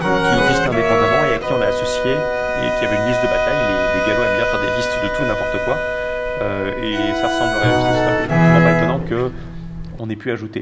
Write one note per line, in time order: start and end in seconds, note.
0.00 0.36 F#3
0.00 0.71 C#4
0.00 0.36 A#4
0.00 0.69 F#5
0.36 0.71 G#3
0.36 0.50 B4
0.50 0.67 C5
0.71 1.40 A#3
0.71 6.92 F#4
0.71 1.40 C#5
0.71 1.40 E5
1.40 7.61 B3
1.40 7.93 B4
1.40 6.90 D#5
6.90 7.61 E4
6.90 8.28 F#5
7.61 8.30 B2
7.61 8.27 D#4
7.93 8.27 A4
8.27 8.99 E3
8.27 8.96 B3
8.27 8.98 G#4
8.27 8.97 E5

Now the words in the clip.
qui existait indépendamment et à qui on a associé et qui avait une liste de batailles. Les, les Gallois aiment bien faire des listes de tout n'importe quoi. Euh, et ça ressemblerait, ce serait effectivement pas étonnant que on ait pu ajouter.